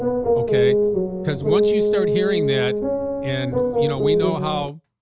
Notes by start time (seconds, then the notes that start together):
0.00 B3
0.24 A#3
0.47 G#3
0.93 F#3
1.43 G#3
2.81 C#4
3.52 B3
3.72 A#3
3.98 G#3
4.20 F#3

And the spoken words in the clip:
Okay? Because once you start hearing that, and you know, we know how